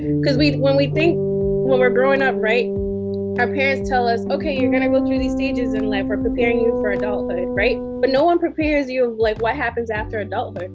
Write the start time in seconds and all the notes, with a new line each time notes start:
0.00 D3
0.93 G3
4.55 C4
6.39 B3